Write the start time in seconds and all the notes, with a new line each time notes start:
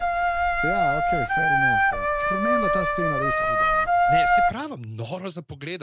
0.00 F5
1.28 G5
1.91 D5
3.21 D#5
3.86 F5